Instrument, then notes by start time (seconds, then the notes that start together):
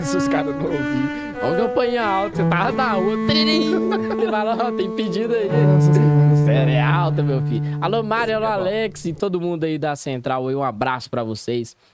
double bass
0.00 C#4
0.70 D4
1.34 B3
1.99 E4
2.33 E3
2.69 A3
5.50 D3